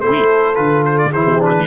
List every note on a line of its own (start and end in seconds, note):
0.00 0.57 A3
0.00 0.55 E4
0.00 1.09 A4
0.00 0.55 C5
0.55 1.13 D3
0.55 1.11 F4
0.55 0.83 B4
0.84 0.98 C5
0.98 1.12 D5
1.09 1.66 E3
1.09 1.39 E4
1.09 1.64 G#4
1.09 1.40 C5
1.39 1.66 D4
1.39 1.66 B4